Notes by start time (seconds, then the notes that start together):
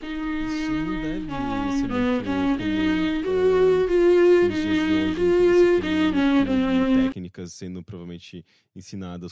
0.02 D#4
1.28 C#4
1.89 B3
2.25 C#4
2.58 D#4
3.24 F#4
3.87 F4
4.49 D#4
5.16 F4
5.82 D#4
6.12 C#4
6.45 C4